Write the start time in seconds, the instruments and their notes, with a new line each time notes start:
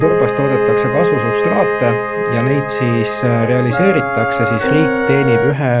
0.00 tuba G#3, trombone G#4, horn C5, trumpet D#5
3.68 tuba C#4, horn C#5, trumpet F5
4.59 tuba C4, trombone A#4, trumpet F#5
5.07 tuba A#3